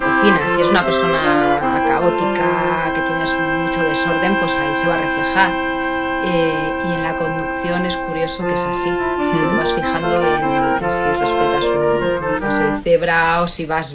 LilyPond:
<<
  \new Staff \with { instrumentName = "flute" } { \time 4/4 \tempo 4 = 150 c''4. d''8 e''4 f''4 | g''4 a''2 g''4~ | g''1~ | g''1~ |
g''1~ | g''4 a''2. | g''4 f''8 g''4. f''4~ | f''4 d''4 c''4 ais'4 | }
  \new Staff \with { instrumentName = "oboe" } { \time 4/4 g'4 a'8 b'8 c''4. b'8 | c''1~ | c''1~ | c''1~ |
c''1~ | c''2. d''4~ | d''8 c''4 d''8 c''8 ais'8 a'4 | c''4. ais'4 a'8 g'4 | }
  \new Staff \with { instrumentName = "clarinet" } { \time 4/4 e'4 f'4 g'4 f'4 | e'4 f'2 e'4~ | e'1~ | e'1~ |
e'1~ | e'4 f'2.~ | f'8 e'8 f'4 e'4 f'4~ | f'2~ f'8 dis'8 d'4 | }
  \new Staff \with { instrumentName = "bassoon" } { \time 4/4 c'4 f4 c'4 d'4 | c'8 ais8 a8 g8 f4 c'4~ | c'1~ | c'1~ |
c'1~ | c'4 f4 f'8 e'8 d'8 c'8 | ais8 c'8 a8 ais8 c'4 f4 | a4 ais4 f4 g4 | }
>>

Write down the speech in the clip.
cocina, si es una persona caótica, que tienes mucho desorden, pues ahí se va a reflejar. Eh, y en la conducción es curioso que es así. Si te vas fijando en, en si respetas un, un paso de cebra o si vas